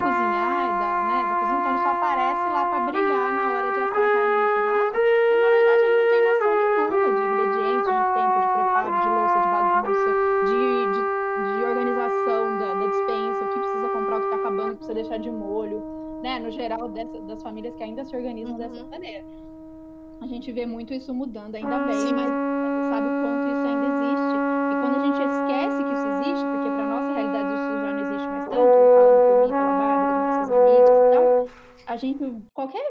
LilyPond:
\new Staff \with { instrumentName = "trombone" } { \time 4/4 \tempo 4 = 61 f'2. g'4 | gis'4 ais'4. gis'8 g'4 | fis'4 f'4 g'2~ | g'2. dis'4~ |
dis'1~ | dis'2 cis'2~ | cis'1~ | cis'4 b4 cis'4 b4 | }